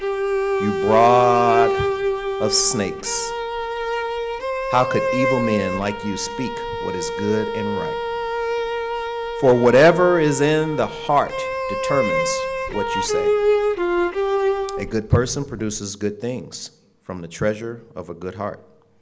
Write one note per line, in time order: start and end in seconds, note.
0.00 3.00 G4
3.04 4.40 A#4
4.40 5.81 C5
5.82 11.29 A#4
11.29 12.70 C5
12.73 13.08 A#4
13.08 13.77 G#4
13.77 14.12 F4
14.13 14.83 G4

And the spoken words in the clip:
You brood of snakes, how could evil men like you speak what is good and right? For whatever is in the heart determines what you say. A good person produces good things from the treasure of a good heart.